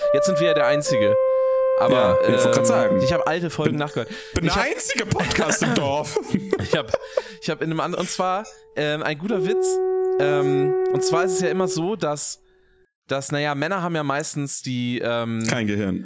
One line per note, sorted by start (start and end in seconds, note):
0.00 0.85 D5
0.85 3.36 C5
3.36 9.28 A4
9.29 11.83 F#4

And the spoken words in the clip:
Jetzt sind wir ja der einzige. Aber Ja, sagen. ich habe alte Folgen nachgehört. Bin ich der hab, einzige Podcast im Dorf. ich habe ich habe in einem anderen und zwar ähm, ein guter Witz. Ähm, und zwar ist es ja immer so, dass dass naja Männer haben ja meistens die ähm, Kein Gehirn.